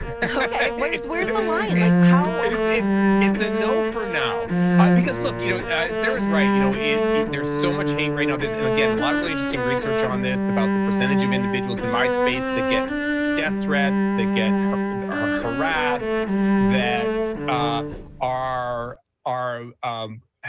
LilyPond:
\new Staff \with { instrumentName = "cello" } { \time 4/4 \tempo 4 = 107 ais2 a4 f4 | ais8 a8 g4 a4 ais4 | f4 ais,4 ais8 a8 g4 | a4 d2 a4 |
d'8 cis'8 b8 a8 g2~ | g4 b4 c'4 d'4 | g2. d'8 cis'8 | b8 a8 g4 a4 d4 | }